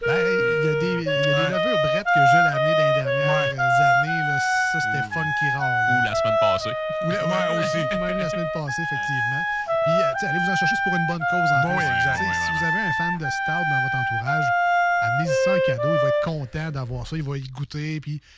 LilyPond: \new Staff \with { instrumentName = "clarinet" } { \time 4/4 \tempo 4 = 118 ais'2 cis''4 dis''4 | f''4 dis''4 cis''4 f''4 | fis''2 gis''4 fis''4 | e''4 dis''2.~ |
dis''4 gis''2 e''4 | g''2 f''4 g''4 | a''2 g''2 | f''2 c''4 d''4 | }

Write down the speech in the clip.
Ben, il y a des, il y a Ouais. des levures brettes que je l'ai amenées dans les dernières Ouais. euh, années. Là. Ça, c'était funky rare. là. Ou la semaine passée. Ou la- Ouais, aussi. Même la semaine passée, effectivement. Puis, euh, tu sais, allez vous en chercher, c'est pour une bonne cause en Bon, plus. oui, exact. Si vous avez un fan de Stout dans votre entourage, amenez-y ça en cadeau. Il va être content d'avoir ça. Il va y goûter, puis